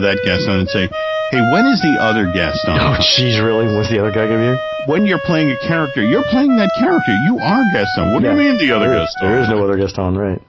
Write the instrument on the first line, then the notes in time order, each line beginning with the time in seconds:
clarinet
0.00 B4
0.66 C#5
0.90 D#5
1.33 F5
1.78 F#5
2.22 D#5
3.11 C#5
4.01 D#5
4.88 C#5
6.00 D5
6.47 E5
6.88 F#5
7.37 G5
7.80 F#5
7.98 E5
8.21 D5
8.67 E5
9.13 F#5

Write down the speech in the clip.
that Gaston and say, Hey, when is the other guest on? Oh, jeez, really? Was the other guy going to be here? when you're playing a character, you're playing that character. You are Gaston. What Yeah. do you mean the other There is, Gaston? there is no other Gaston, right?